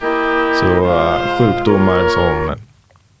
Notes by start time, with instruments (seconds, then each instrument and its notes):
0.00 bassoon A#3, clarinet E4, oboe G4, flute D#5
0.81 bassoon G#3, clarinet F4, oboe C5, flute F5
1.65 bassoon A#3, oboe A#4, flute C#5